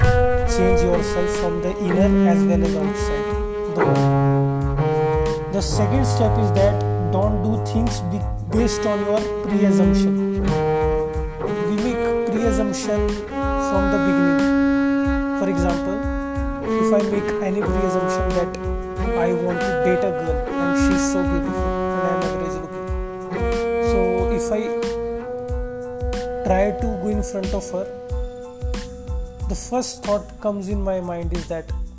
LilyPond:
\new Staff \with { instrumentName = "double bass" } { \time 4/4 \tempo 4 = 63 b8 ais8 gis4 g4 gis4 | cis4 dis4 gis,2~ | gis,4 gis4 g4 dis4 | gis8 ais8 c'8 gis8 cis'2~ |
cis'4. a8 gis8 fis4. | ais8 b4 cis'4 fis4.~ | fis8 ais2 b4.~ | b1 | }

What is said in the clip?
change yourself from the inner as well as outside the world. The second step is that don't do things based on your pre-assumption we make pre-assumption from the beginning. For example if i make any pre-assumption that i want to date a girl and she's so beautiful and i am average looking. So if i try to go in front of her the first thought comes in my mind is that